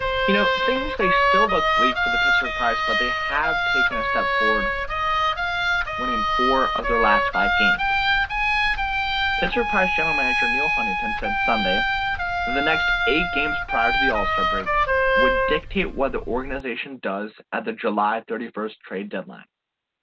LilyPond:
\new Staff \with { instrumentName = "oboe" } { \time 4/4 \tempo 4 = 123 c''2 cis''4 dis''4 | f''4 dis''2 f''4 | cis''2 dis''4 f''4 | dis''2 cis''4 f''4 |
g''4 gis''4 g''4. gis''8~ | gis''2. g''4~ | g''4 f''2. | g''4 dis''4 d''8 c''4. | }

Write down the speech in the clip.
you know things they still look bleak for the Pittsburgh Pirates, but they have taken a step forward, winning four of their last five games. Pittsburgh Pirates general manager Neil Huntington said Sunday that the next eight games prior to the All Star break would dictate what the organization does at the July 31st trade deadline.